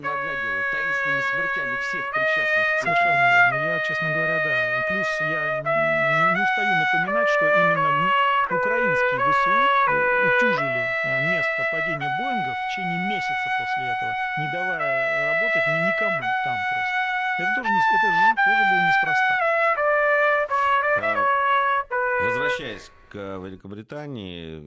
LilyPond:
\new Staff \with { instrumentName = "trumpet" } { \time 4/4 \tempo 4 = 85 cis''2. dis''4 | f''4 dis''2. | e''4 fis''4 d''4 cis''4 | b'4 cis''4 b'4 e''4~ |
e''4 fis''2.~ | fis''4 e''2 fis''4~ | fis''4 a''4 g''4 fis''8 e''8 | d''4 cis''8 d''16 e''16 cis''4 b'4 | }